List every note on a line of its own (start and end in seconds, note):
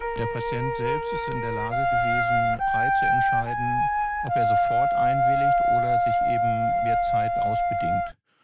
0.00 1.70 A#4
1.70 2.56 F5
2.58 3.43 G5
3.44 4.27 G#5
4.27 8.12 F5